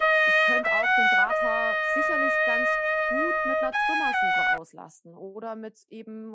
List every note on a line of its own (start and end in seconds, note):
0.00 0.63 D#5
0.64 0.83 E5
0.83 1.26 F#5
1.29 3.72 D#5
3.72 4.13 G#5
4.13 4.56 F#5